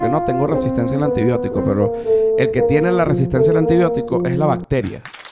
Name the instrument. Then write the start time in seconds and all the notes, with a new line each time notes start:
tuba
0.00 F4
0.53 C4
1.03 B3
1.55 C4
1.78 A#3
2.04 A3
2.57 A#3
3.05 F3
3.35 A3
3.61 A#3
4.09 F3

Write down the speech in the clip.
que no tengo resistencia al antibiótico, pero el que tiene la resistencia al antibiótico es la bacteria.